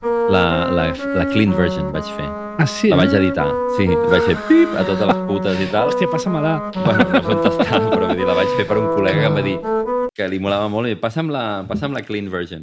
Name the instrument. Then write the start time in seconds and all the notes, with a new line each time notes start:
bassoon
0.02 A#3
0.48 C4
0.97 C#4
1.46 F#3
1.92 G#3
2.88 C#4
3.37 B3
3.85 A#3
4.32 G#3
4.77 F#3
5.75 B3
6.24 G#3
6.74 F#3
7.22 E3
7.66 A3
8.16 B3
8.67 E3
9.62 A3
9.84 B3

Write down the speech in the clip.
la, la, la clean version vaig fer. Ah, sí? La eh? vaig editar. Sí, vaig fer pip a totes les putes i tal. Hòstia, passa-me-la. Bueno, no sé on està, però vull dir, la vaig fer per un col·lega Clar. que em va dir que li molava molt i passa'm la, passa'm la clean version.